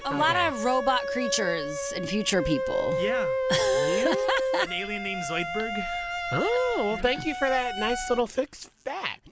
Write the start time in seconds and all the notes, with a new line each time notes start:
0.00 C#5
2.34 C5
4.66 F5
7.04 F#5